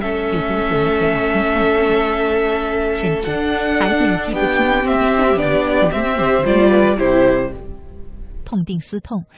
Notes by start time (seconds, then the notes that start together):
0.00 A3 C#4 A4 E5
3.23 D4 F#5
4.31 B3 G4 G5
4.83 C4 E5
5.36 B3 D4 D5
5.91 C4 E5
6.17 G4 C5
6.44 G3 F4 D5
6.70 B4
6.97 C3 E4 G4 C5